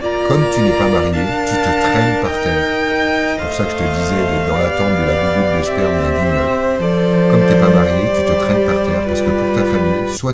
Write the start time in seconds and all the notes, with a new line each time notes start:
0.00 A#3 F4 D5 A#5
1.12 D4 A#4 F5 A5
2.24 D#4 D#5 G5
3.38 A3 C5 F5
4.54 B3 G4 D5
5.66 C4 E5
6.22 C5
6.79 F3 A4 D5
7.89 G3 G4
9.04 F4 B4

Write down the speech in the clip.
comme tu n'es pas marié, tu te traînes par terre pour ça que je te disais d'être dans l'attente de la gougoute de sperme d'un guignol. Comme t'es pas marié, tu te traînes par terre parce que pour ta famille, soit